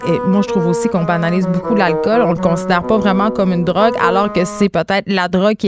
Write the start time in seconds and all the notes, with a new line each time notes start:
0.00 B3
0.46 A#3
0.95 G#3
1.40 F#3
1.62 E3
1.84 D#3
2.11 E3
2.36 F#3
2.79 B2
3.76 B3
3.99 A#3
4.23 G#3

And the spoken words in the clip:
moi, je trouve aussi qu'on banalise beaucoup l'alcool. On le considère pas vraiment comme une drogue, alors que c'est peut-être la drogue qui